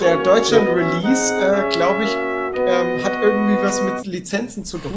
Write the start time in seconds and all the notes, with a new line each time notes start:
0.00 A#3 C#4 F#4 C#5
0.51 B3 D#5
0.75 C#4 E5
1.02 C4 D#4 G#4 F#5
1.51 C#4 E5
2.02 A#3 F#4
2.52 B3 D#5
3.02 F#4 B4